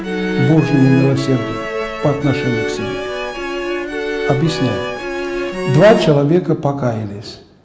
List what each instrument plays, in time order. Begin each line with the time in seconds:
0.00 cello F#3, viola D#4, violin A4 F#5
0.56 cello E3, viola E4, violin G#4 G#5
1.12 cello A3, violin C#5 E5
1.70 viola A4
2.20 cello D4, viola F#4, violin A4 F#5
2.76 cello C#4, violin D5 G#5
3.07 cello B3
3.32 cello C#4, viola F4, violin C#5
3.62 cello D4
3.87 viola F#4, violin A4 F#5
4.40 cello B3, violin D5
4.47 violin G#5
4.97 cello C#4, viola F4, violin C#5
5.51 cello F#3, viola F#4, violin A#5
5.80 viola F4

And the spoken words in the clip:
Божьему милосердию по отношению к себе. Объясняю. Два человека покаялись.